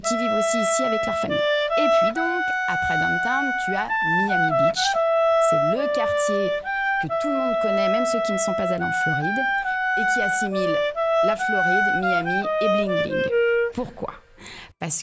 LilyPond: \new Staff \with { instrumentName = "clarinet" } { \time 4/4 \tempo 4 = 140 e''2. d''4 | e''4 fis''2.~ | fis''4 a''4 fis''8 e''8 fis''16 g''16 e''8~ | e''4. d''2 g''8~ |
g''8 e''2.~ e''8~ | e''8 fis''4 g''4 fis''4.~ | fis''8 d''4 e''4 fis''4. | f''8 g''8 dis''4 d''8 c''8 ais'4 | }